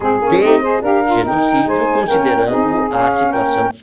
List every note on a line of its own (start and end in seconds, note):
0.00 0.20 G#3
0.00 0.22 C4
0.00 0.40 G#4
0.21 0.39 A#3
0.21 0.43 C#4
0.39 0.80 C4
0.39 0.62 D#4
0.39 0.61 G4
0.39 0.81 D#5
0.61 0.82 G#4
0.61 0.81 C5
0.81 1.22 D4
0.81 1.03 G4
0.81 1.64 A#4
0.81 1.25 F5
1.06 1.25 F4
1.23 1.64 D#4
1.23 2.06 D#4
1.23 1.67 G5
1.65 2.06 G#3
1.65 2.05 C5
1.65 2.07 G#5
2.05 2.49 A#3
2.05 2.47 C#4
2.05 2.46 A#4
2.05 2.47 G5
2.47 2.90 C4
2.47 2.90 D#4
2.47 3.29 G#4
2.47 2.88 D#5
2.90 3.30 C#4
2.90 3.71 C#4
2.90 3.31 F5
3.29 3.71 A#3
3.29 3.71 A#4
3.29 3.71 G5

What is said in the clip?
de genocídio, considerando a situação dos